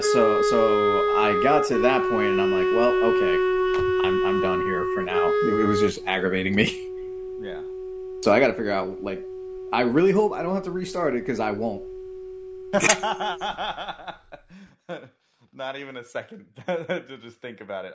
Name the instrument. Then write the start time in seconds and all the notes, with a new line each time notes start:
clarinet
0.00 G#4
1.70 F#4
5.10 G#4
5.90 F#4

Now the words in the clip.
So so I got to that point, and I'm like, well, okay, I'm I'm done here for now. It, it was just aggravating me. yeah. So I got to figure out like. I really hope I don't have to restart it because I won't. Not even a second to just think about it.